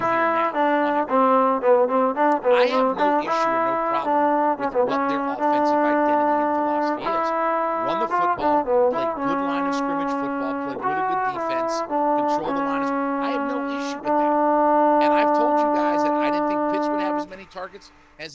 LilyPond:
\new Staff \with { instrumentName = "trombone" } { \time 4/4 \tempo 4 = 111 e'4 d'4 c'4 b8 c'8 | d'8 b8 c'8 d'8 e'4. d'8~ | d'8 cis'16 b16 cis'4 d'2~ | d'4 e'2 f'8 d'8 |
b8 e'8 cis'2. | fis'4 e'4 d'4 cis'4~ | cis'2 d'2~ | d'1 | }